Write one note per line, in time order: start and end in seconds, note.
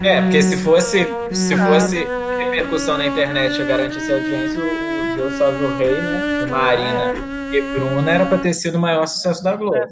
0.00 0.65 F#3
0.66 1.30 A#3
1.30 1.93 F#3
1.93 2.58 B3
2.61 3.26 C#4
3.26 3.90 D4
3.90 4.55 D#4
4.55 5.18 E4
5.18 5.84 C#4
5.87 6.48 D4
6.48 7.13 B3
7.19 8.46 C#4